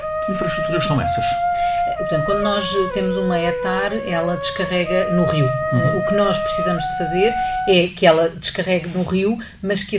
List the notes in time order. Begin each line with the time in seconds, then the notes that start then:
0.00 D#5
0.99 F5
1.96 D#5
2.42 C#5
2.90 B4
3.88 C#5
4.84 D#5
6.76 F#5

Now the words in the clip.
Que infraestruturas são essas? Portanto, quando nós temos uma etar, ela descarrega no rio. Uhum. O que nós precisamos de fazer é que ela descarregue no rio, mas que a